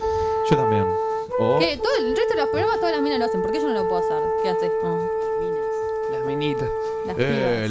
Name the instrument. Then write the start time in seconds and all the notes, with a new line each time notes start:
horn
0.00 A4
1.29 B4
1.78 A4
7.33 A#4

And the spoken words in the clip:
Yo también. O ¿Qué? Todo el resto de los programas todas las minas lo hacen. ¿Por qué yo no lo puedo hacer? ¿Qué haces? Oh, Las minitas. las eh, pibas.